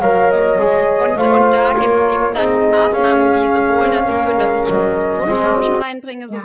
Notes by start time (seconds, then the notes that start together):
0.00 F#3 A#4 C#5 F5
0.30 D#5
0.58 G#3 G#4
1.16 A3 F4 C5 F5
1.76 A#3 A#4 C#5
2.33 C4 D#4 G#4 D#5
2.92 C#4 F5
3.78 C4
4.05 A#3 A#4
4.37 G#3
4.69 F#3 D#5
5.25 G#3 C4 G#4
5.57 F#4